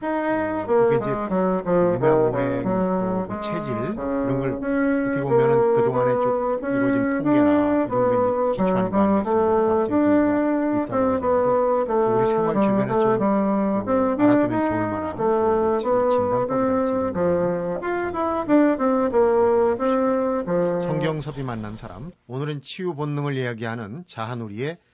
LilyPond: \new Staff \with { instrumentName = "bassoon" } { \time 4/4 \tempo 4 = 91 dis'4 ais8 gis8 fis8 f8 dis8 cis8 | fis4 gis4 cis4 cis'4 | ais4 b4 cis'4 d'4 | b4 fis8 g8 a4 d'4~ |
d'8 c'8 b4 a4 g8 a8 | g4 c'8 d'8 dis'4 a4 | b4 c'4 f4 f'8 e'8 | d'8 c'8 ais4 c'4 f4 | }